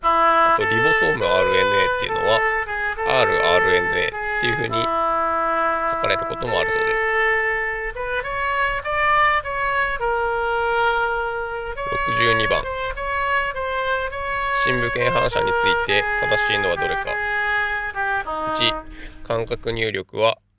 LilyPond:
\new Staff \with { instrumentName = "oboe" } { \time 4/4 \tempo 4 = 102 e'4 a'4 b'4. a'8~ | a'8 gis'8 a'2 gis'4 | e'2. a'4~ | a'4. b'8 cis''4 d''4 |
cis''4 ais'2. | cis''4. c''8 cis''4 c''4 | cis''4. c''8 ais'4 gis'4~ | gis'8 g'8 gis'4. g'8 dis'4 | }